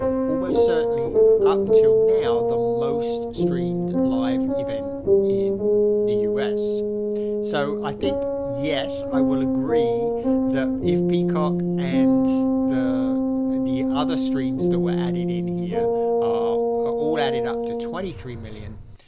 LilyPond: \new Staff \with { instrumentName = "tuba" } { \time 4/4 \tempo 4 = 107 c'4 ais4 a8 g8 a4 | ais2 f4 c'4 | cis'4 g4 gis2~ | gis2~ gis16 cis'4.~ cis'16~ |
cis'16 c'4 ais4 c'4 f8.~ | f4~ f16 c'2~ c'8.~ | c'2 f2 | ais1 | }